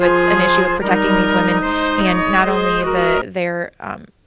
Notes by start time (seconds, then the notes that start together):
0.00 F3 F4 G#4 C5
0.80 G3 D#4 A#4 D#5
1.61 G#3 C5
2.05 C#5
2.43 G#4 C5
2.81 F#4 A#4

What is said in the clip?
It's an issue of protecting these women and not only the their um,